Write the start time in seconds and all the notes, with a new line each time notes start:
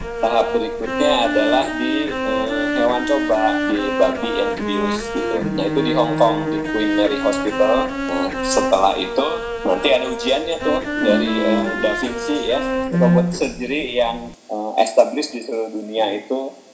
0.00 A#3
0.85 C4
1.22 D4
1.65 D#4
2.09 C4
2.48 D4
2.92 D#4
3.34 D4
3.77 C4
4.15 A#3
4.59 G#3
4.99 A#3
5.42 D#3
6.65 D#4
7.07 C#4
7.49 C4
7.89 C#4
8.32 C4
8.74 A#3
10.60 C4
10.84 D4
11.25 E4
11.65 F4
12.08 A#3
12.51 C4
12.91 F3